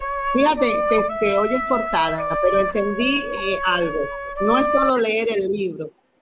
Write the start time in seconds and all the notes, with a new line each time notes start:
0.00 C#5
0.56 D5
1.08 E5
2.17 D5
2.74 C#5
4.36 D5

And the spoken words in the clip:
Fíjate, te, te oyes cortada, pero entendí eh, algo. No es solo leer el libro,